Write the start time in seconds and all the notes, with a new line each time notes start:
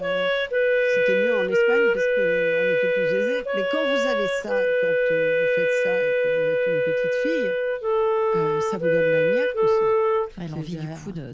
0.00 C#5
0.50 B4
1.49 A#4
1.95 B4
3.45 C#5
4.47 B4
7.81 A4
8.80 B4
9.54 A4